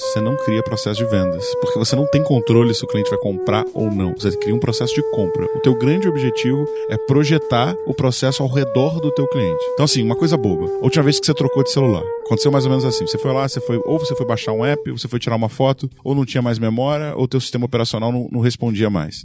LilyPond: \new Staff \with { instrumentName = "horn" } { \time 4/4 \tempo 4 = 129 c''2 cis''4 b'4 | cis''4 ais'4 b'4 fis'4 | e'8 fis'8 gis'4 a'2~ | a'1~ |
a'4.~ a'16 b'8 cis''4 b'8.~ | b'4~ b'16 g'2~ g'8.~ | g'16 b'4 c''8 ais'8 a'4.~ a'16~ | a'4 b'2 a'4 | }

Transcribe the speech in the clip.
Você não cria processo de vendas, porque você não tem controle se o cliente vai comprar ou não. Você cria um processo de compra. O teu grande objetivo é projetar o processo ao redor do teu cliente. Então, assim, uma coisa boba. A última vez que você trocou de celular, aconteceu mais ou menos assim. Você foi lá, você foi, ou você foi baixar um app, ou você foi tirar uma foto, ou não tinha mais memória, ou teu sistema operacional não, não respondia mais.